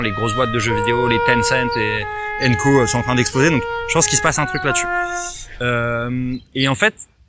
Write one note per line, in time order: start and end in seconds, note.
0.00 0.67 D#5
0.67 2.00 A#4
2.00 3.32 G#4
3.32 3.99 A#4
3.99 4.33 G#4
4.35 4.66 F#4
4.66 5.33 F4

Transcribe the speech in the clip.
Les grosses boîtes de jeux vidéo, les Tencent et Enco euh, sont en train d'exploser. Donc je pense qu'il se passe un truc là-dessus. Et en fait,